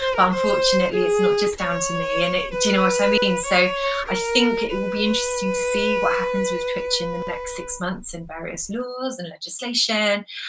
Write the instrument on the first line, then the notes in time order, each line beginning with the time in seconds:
violin
0.00 C5
0.14 A#4
0.32 C5
0.91 G#4
1.58 C#5
2.51 B4
3.43 C#5
4.07 A#4
4.68 B4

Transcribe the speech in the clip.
but unfortunately, it's not just down to me. And it, do you know what I mean? So I think it will be interesting to see what happens with Twitch in the next six months and various laws and legislation.